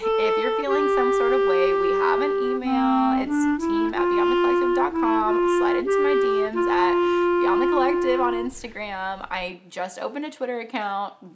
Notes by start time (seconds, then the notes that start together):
0.00 A4
0.66 G4
2.61 C4
3.25 D4
3.58 E4
3.93 F4
4.90 E4
5.24 F4
5.83 G4
6.53 F4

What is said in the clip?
if you're feeling some sort of way, we have an email. It's team at beyondthecollective.com. Slide into my DMs at Beyond the Collective on Instagram. I just opened a Twitter account.